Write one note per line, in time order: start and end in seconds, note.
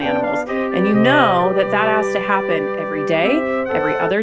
0.00 0.49 B3
0.00 0.46 D4
0.00 0.47 D5
0.00 0.23 G5
0.23 0.46 F5
0.46 0.93 C4
0.46 3.67 G4
0.46 0.70 C5
0.46 0.70 D#5
0.70 0.92 B4
0.70 0.93 D5
0.92 1.38 C3
0.92 1.37 C5
0.92 1.38 D#5
1.37 3.22 G3
1.37 3.20 B4
1.37 3.21 D5
3.22 3.68 C4
3.22 4.13 C5
3.22 3.65 E5
3.65 3.89 B3
3.65 4.13 A4
3.65 4.11 F#5
3.89 4.12 A3